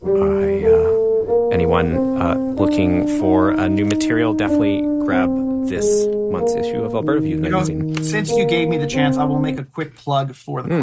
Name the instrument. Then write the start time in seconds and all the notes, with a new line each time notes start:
tuba
0.03 G3
0.62 A3
1.27 A#3
1.92 C4
2.56 D4
3.18 D#4
4.47 D4
5.09 C4
5.75 G#3
6.38 A#3
6.99 D#3
8.28 A#3
8.93 C4